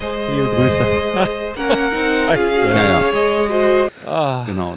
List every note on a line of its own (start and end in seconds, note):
0.00 1.54 G#3
0.00 1.57 G#4
0.00 1.56 C5
0.00 1.53 D#5
1.54 1.93 A#3
1.54 1.92 C#4
1.54 2.34 A#4
1.54 2.34 F#5
1.92 2.33 C4
1.92 2.31 D#4
2.34 3.11 C#4
2.34 2.52 F4
2.34 2.71 G#4
2.34 3.12 F5
2.52 2.72 F#4
2.71 3.48 G#4
2.71 3.49 C#5
3.11 3.89 G#3
3.11 3.89 D#5
3.48 3.87 F#4
3.48 3.89 C5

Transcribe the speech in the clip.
liebe Grüße. Scheiße. Ja, ja, Ah, genau.